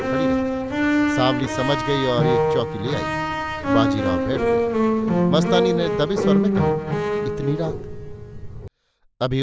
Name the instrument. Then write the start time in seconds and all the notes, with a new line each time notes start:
double bass
0.00 C4
0.70 D4
1.45 D#4
2.18 D#3
2.92 D#4
3.63 C#4
3.96 C4
4.37 A#3
4.73 A3
5.08 F3
5.44 A#3
5.81 G#3
6.20 G3
6.58 D#3
6.90 G#3